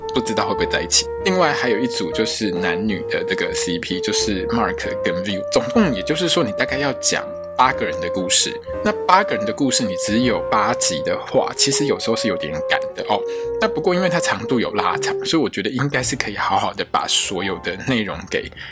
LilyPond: \new Staff \with { instrumentName = "horn" } { \time 4/4 \tempo 4 = 125 a'2 ais'2~ | ais'4 a'4 ais'2 | a'4 ais'4 c''4 d''4~ | d''1 |
c''4. ais'8 c''8 a'8 d''4 | c''2.~ c''8 ais'8 | gis'4 cis''4 c''4 ais'4~ | ais'4 c''4 ais'8 gis'8 g'4 | }